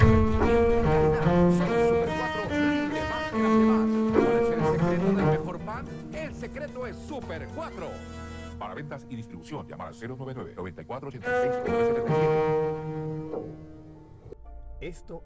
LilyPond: \new Staff \with { instrumentName = "double bass" } { \time 4/4 \tempo 4 = 144 a4 ais4 dis4 f4 | ais4 dis'4 d'4 dis'4 | a2 ais4 dis8 f8 | g8 dis8 ais2.~ |
ais1~ | ais1~ | ais2. b4 | ais4 dis2. | }